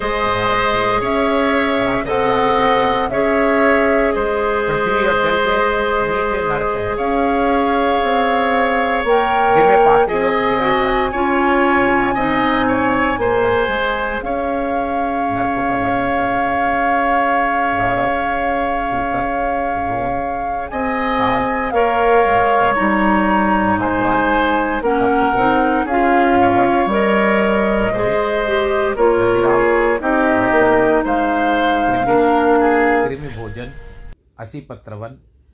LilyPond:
<<
  \new Staff \with { instrumentName = "flute" } { \time 4/4 \tempo 4 = 58 dis''4 e''4 fis''4 e''4 | dis''2~ dis''8. f''4~ f''16~ | f''8. g''4 gis''2~ gis''16~ | gis''4.~ gis''16 f''2~ f''16~ |
f''1 | gis''4 f''4 ais''4 gis''4 | fis''4 f''4 dis''2 | cis''4 dis''4 f''2 | }
  \new Staff \with { instrumentName = "oboe" } { \time 4/4 c''4 cis''4 dis''4 cis''4 | c''2~ c''8. cis''4~ cis''16~ | cis''4.~ cis''16 dis''4 cis''4 dis''16~ | dis''16 cis''8 c''4 cis''2~ cis''16~ |
cis''1 | dis''4 cis''2 c''4 | ais'4 gis'8 cis''4. c''4 | ais'8 gis'8 g'4 c''4 ais'8 gis'8 | }
  \new Staff \with { instrumentName = "clarinet" } { \time 4/4 gis'2 a'4 gis'4~ | gis'1~ | gis'8. ais'4 gis'8 fis'8 f'4 dis'16~ | dis'8. gis'2.~ gis'16~ |
gis'1~ | gis'4 ais'4 dis'2 | cis'8 dis'8 f'4 ais'4 gis'8 g'8 | f'4 dis'2 d'4 | }
  \new Staff \with { instrumentName = "bassoon" } { \time 4/4 gis4 cis'4 c'4 cis'4 | gis2~ gis8. cis'4 c'16~ | c'8. ais4 c'4 cis'4 c'16~ | c'8. ais8 gis8 cis'2~ cis'16~ |
cis'1 | c'4 ais8 gis8 g4 gis4 | ais8 c'8 cis'4 g4 gis4 | ais4 c'8 ais8 gis4 ais4 | }
>>